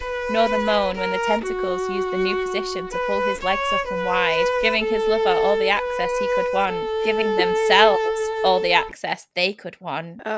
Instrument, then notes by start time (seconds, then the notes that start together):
violin
0.00 B4
0.94 A#4
1.42 F#4
2.91 B4
3.41 C#5
3.85 B4
4.79 A4
5.74 B4
6.67 A4